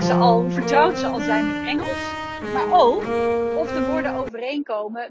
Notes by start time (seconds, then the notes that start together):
0.00 F3
0.62 A#3
0.91 C4
1.17 D4
1.82 D#4
2.42 G#3
3.04 A#3
3.66 C4